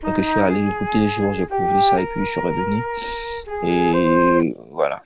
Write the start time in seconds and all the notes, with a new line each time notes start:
0.02 D#4
0.49 G#4
1.50 G4
1.96 A#4
3.46 G#4
3.92 C5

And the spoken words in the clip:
Donc, je suis allé pour deux jours, j'ai couvert ça et puis je suis revenu. Et voilà.